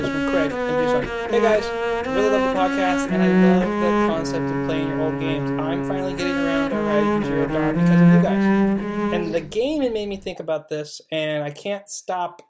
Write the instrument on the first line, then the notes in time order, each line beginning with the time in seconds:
cello
0.00 C#4
0.50 B3
1.05 A#3
1.29 G#3
1.55 A#3
2.05 C4
2.56 C#4
3.09 F#3
3.64 G#3
4.11 C#3
6.19 C#4
6.71 G#3
7.23 C#3
7.48 D#3
7.74 F3
8.25 G3
8.80 G#3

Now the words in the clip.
This is from Craig in Tucson. Hey guys, really love the podcast, and I love the concept of playing your old games. I'm finally getting around to Horizon Zero Dawn because of you guys. And the game had made me think about this, and I can't stop.